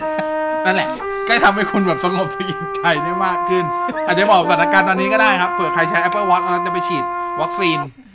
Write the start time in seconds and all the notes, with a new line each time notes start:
0.00 D#4
1.00 G4
2.94 F4
3.92 D#4
4.43 D4
4.94 C4
5.40 F4